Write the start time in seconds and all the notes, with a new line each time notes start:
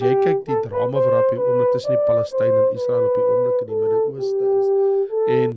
0.00 G4
0.47 A4
0.71 B4
0.93 C5
1.36 B4
1.84 D5
2.31 C5
2.75 B4
3.68 A4
4.17 G4
5.09 A4